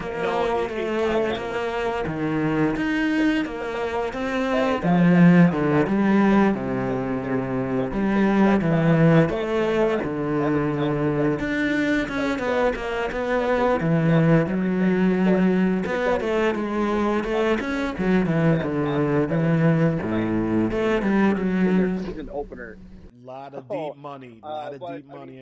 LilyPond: \new Staff \with { instrumentName = "cello" } { \time 4/4 \tempo 4 = 87 ais4 a4 ais4 dis4 | dis'4 ais4 c'4 f4 | d8 g4 c2 g8~ | g8 e4 a4 d4.~ |
d8 d'4 cis'8 b8 ais8 b4 | e4 fis2 b8 a8 | gis4 a8 cis'8 fis8 e8 d4 | e4 a,4 a8 g8 fis4 | }